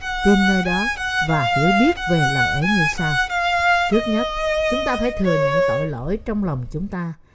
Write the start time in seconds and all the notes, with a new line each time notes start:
0.00 F#5
0.65 G#5
0.97 F#5
1.28 F5
1.96 F#5
2.61 G#5
2.97 F#5
3.29 F5
3.91 D#5
5.24 C#5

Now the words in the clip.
tin nơi đó và hiểu biết về lời ấy như sau. Trước nhất, chúng ta phải thừa nhận tội lỗi trong lòng chúng ta